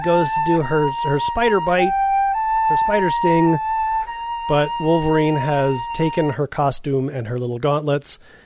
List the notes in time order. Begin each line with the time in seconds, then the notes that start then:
0.00 A5
0.60 A#5
1.76 G5
2.33 A5
2.90 A#5
3.47 A5
4.06 A#5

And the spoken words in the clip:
goes to do her her spider bite, her spider sting. But Wolverine has taken her costume and her little gauntlets